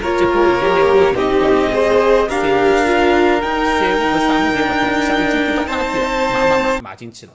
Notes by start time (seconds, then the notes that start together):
0.00 A#3 F4 A#4 C#5
0.61 G4
1.15 C4 D#4 G4 D#5
1.70 G#4 C5
2.28 D4 G4 A#4 F5
2.84 F4
3.41 D#4 G5
4.53 D4
5.66 C4 C5 A5